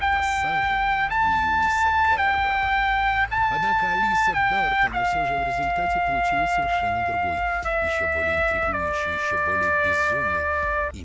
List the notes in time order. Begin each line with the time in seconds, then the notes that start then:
0.00 G5
1.10 A5
2.17 G5
3.30 A5
4.33 G5
4.92 F5
7.64 E5
8.72 D5